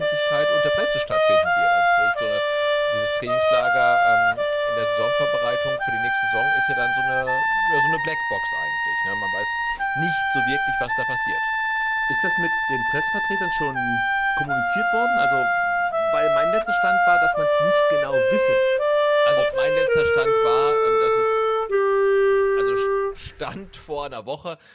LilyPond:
\new Staff \with { instrumentName = "clarinet" } { \time 4/4 \tempo 4 = 83 d''4. dis''8 f''4 d''4~ | d''8 dis''8 f''4 d''2 | g''2 a''4 ais''4~ | ais''4. g''4. a''4~ |
a''2. g''4 | f''2 e''4 f''4 | d''4 c''4 d''4 c''8 ais'8 | a'2 g'2 | }